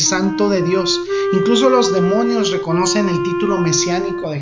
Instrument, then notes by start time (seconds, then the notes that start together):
clarinet
0.00 D#4
0.53 F4
1.06 G4
2.66 F4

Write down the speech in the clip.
santo de Dios. Incluso los demonios reconocen el título mesiánico de